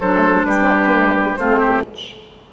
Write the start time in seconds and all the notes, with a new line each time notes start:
0.00 F#3 D4 A4 C5
0.44 G3 G4 B4
1.36 A3 C4 F4 C5
1.59 G4